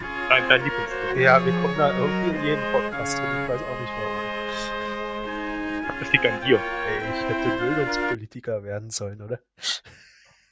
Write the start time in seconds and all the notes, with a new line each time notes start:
0.00 C#4 F4 G#4 C#5
0.30 C4
0.59 A#3 A#4
0.87 F#4 C5
1.14 F3 G#4 C#5
1.73 F#3 A#4 D#5
2.33 G#3 G#4 C5
2.91 C#3 C#5 F5
3.48 G#3 C5 D#5
5.24 D#4 G#5
5.82 C#4 F4 G#4
6.12 C4
6.40 A#3 C#5 G5
7.00 C4 E4 C5
7.58 D4 F4 F5
7.85 A#4